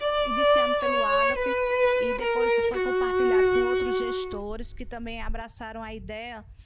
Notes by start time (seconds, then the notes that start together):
0.00 D5
0.80 C#5
1.35 B4
2.18 A#4
2.73 F#4